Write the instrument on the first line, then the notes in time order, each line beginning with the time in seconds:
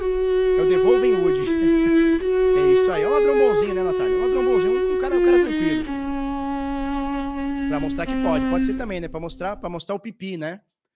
viola
0.00 F#4
1.46 E4
2.21 F#4
2.92 G#4
3.66 F#4
5.10 F4
5.46 D#4
5.86 C#4
8.05 C4